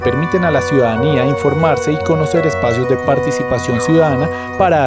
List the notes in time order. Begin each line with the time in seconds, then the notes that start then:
0.00 B3 F#4 B4 D5
0.94 A#3 C#5 F#5
1.42 B4
1.87 C#5
2.35 E5
2.80 B3 B4 D#5